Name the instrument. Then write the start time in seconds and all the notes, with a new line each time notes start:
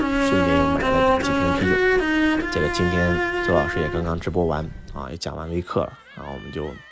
cello
0.00 C#4
0.81 C4
1.21 C#4
1.61 F#4
1.99 D#4
2.40 F4